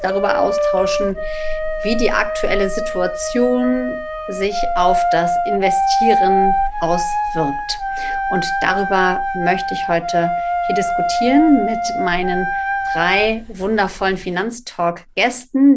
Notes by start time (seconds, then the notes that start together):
0.00 D5
1.14 D#5
4.47 F5
5.57 G5
6.68 G#5
7.78 G5
9.99 F5
12.20 G5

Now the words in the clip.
darüber austauschen, wie die aktuelle Situation sich auf das Investieren auswirkt. Und darüber möchte ich heute hier diskutieren mit meinen drei wundervollen Finanztalk-Gästen.